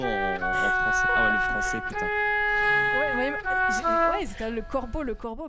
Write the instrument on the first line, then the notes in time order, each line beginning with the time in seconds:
oboe
0.00 G4
0.40 F#4
1.92 G#4
3.43 F#4
3.81 E4